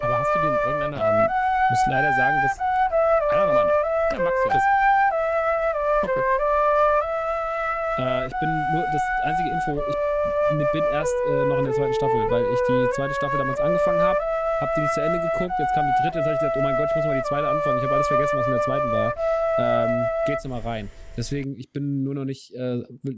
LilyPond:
\new Staff \with { instrumentName = "flute" } { \time 4/4 \tempo 4 = 94 d''4. e''8 fis''4 g''4 | fis''8 e''8 d''4 e''8 c''8 g''4 | e''4 d''8 c''8 d''4 e''4~ | e''4 fis''2~ fis''16 d''8.~ |
d''4~ d''16 b'4 a'4 b'8.~ | b'16 cis''4 d''4 e''4.~ e''16~ | e''16 fis''4 e''4.~ e''16 d''4~ | d''2 e''2 | }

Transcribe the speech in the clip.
Aber hast du den irgendeiner? Ähm, ich muss leider sagen, dass. Einer nach dem anderen. Ja, magst du ja. Christ. Okay. Äh, ich bin nur das einzige Info, ich bin erst äh, noch in der zweiten Staffel, weil ich die zweite Staffel damals angefangen habe, habe die nicht zu Ende geguckt, jetzt kam die dritte, jetzt habe ich gesagt, oh mein Gott, ich muss mal die zweite anfangen. Ich habe alles vergessen, was in der zweiten war. Ähm, geht's mal rein. Deswegen, ich bin nur noch nicht, äh,